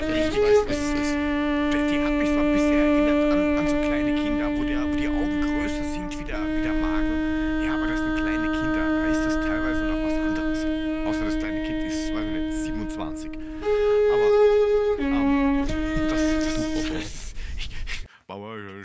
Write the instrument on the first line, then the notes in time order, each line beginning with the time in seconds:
viola
0.00 D#4
0.31 G#4
0.67 D4
6.32 D#4
13.62 G#4
14.98 C#4
15.67 D#4